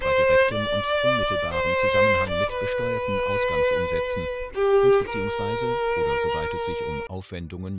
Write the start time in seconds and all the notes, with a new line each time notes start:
0.01 C5
0.51 D5
1.51 C5
2.27 D5
2.49 B4
4.54 G4
5.06 A#4